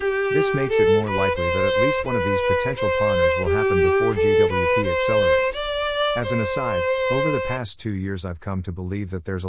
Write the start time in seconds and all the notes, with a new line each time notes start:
0.00 G4
0.69 A4
1.07 B4
1.35 C5
2.05 B4
2.76 C5
3.44 G4
4.15 A4
4.49 B4
4.83 C5
5.53 D5
6.22 C5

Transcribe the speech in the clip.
This makes it more likely that at least one of these potential PONRs will happen before GWP accelerates. As an aside, over the past two years I've come to believe that there's a